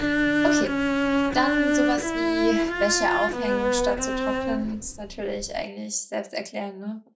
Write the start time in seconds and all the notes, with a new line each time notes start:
0.00 D4
0.67 C#4
1.33 D4
2.01 E4
2.67 F4
3.32 B3
3.98 C4